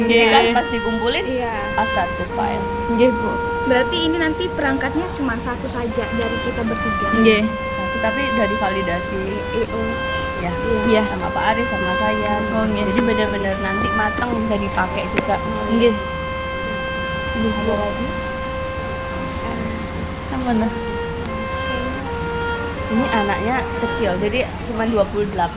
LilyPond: \new Staff \with { instrumentName = "oboe" } { \time 4/4 \tempo 4 = 79 ais'2 c''4 ais'4~ | ais'2.~ ais'8. c''16~ | c''8. d''4 c''2~ c''16~ | c''16 b'8 c''4 b'4 c''4~ c''16~ |
c''8. b'4 d''4 c''4~ c''16~ | c''1~ | c''2. ais'4 | c''4 ais'4 c''4 ais'4 | }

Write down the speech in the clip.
Jadi kan pas dikumpulin Iya. pas satu file. Nggih, Bu. Berarti ini nanti perangkatnya cuma satu saja dari kita bertiga. Nggih. Satu tapi udah divalidasi EO. ya. Iya. Iya. sama Pak Aris sama saya gitu. Oh, nggih. jadi bener-bener nanti matang bisa dipakai juga Nggih. Nggih, Bu. lagi Nah. kayaknya ini anaknya kecil jadi cuma 28